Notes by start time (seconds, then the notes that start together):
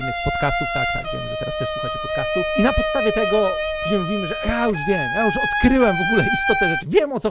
0.00 F5
1.04 D#5
4.73 G#5
5.78 G5